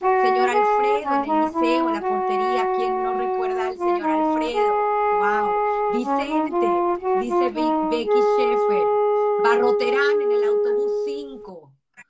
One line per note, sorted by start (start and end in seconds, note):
0.01 0.50 F#4
0.50 1.00 G#4
1.01 1.25 C#4
1.25 1.50 D#4
1.50 1.98 E4
1.98 3.73 F#4
3.75 3.99 F4
3.99 4.49 D#4
4.52 6.00 G#4
6.00 6.25 C#4
6.26 6.47 D#4
6.47 6.97 F4
6.98 7.23 F#4
7.25 7.50 F4
7.52 8.01 D#4
8.01 11.49 G#4